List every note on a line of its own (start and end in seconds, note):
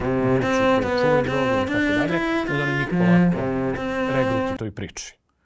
0.00 0.41 C3
0.42 0.82 C4
0.82 1.24 B3
1.27 1.67 C4
1.67 2.08 D4
2.08 2.46 E4
2.46 2.88 F4
2.90 3.32 F3
3.33 3.75 C3
3.76 4.57 C4